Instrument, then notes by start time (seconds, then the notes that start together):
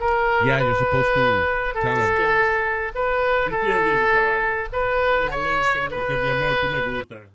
oboe
0.00 A#4
0.59 B4
1.74 A4
2.95 B4
3.51 A4
4.72 B4
5.31 C#5
5.90 B4